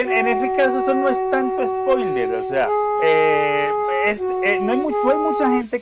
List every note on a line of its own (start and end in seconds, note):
0.00 2.62 F#4
2.62 4.12 G#4
4.14 4.86 F#4
4.86 5.61 G#4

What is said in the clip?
en, ese caso eso no es tanto spoiler, o sea, eh, es- eh, no, hay mu- no hay mucha gente